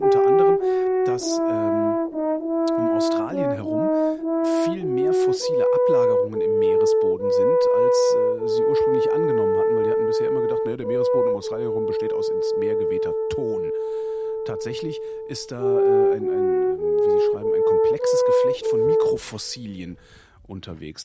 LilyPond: \new Staff \with { instrumentName = "horn" } { \time 4/4 \tempo 4 = 100 g'4 fis'4 e'4. dis'8 | e'4. cis'8 dis'4 e'4 | fis'4 b'4. a'4. | b'2 a'2~ |
a'2 b'4 a'4~ | a'1~ | a'2 g'4 fis'4 | gis'4 a'4 b'4 a'4 | }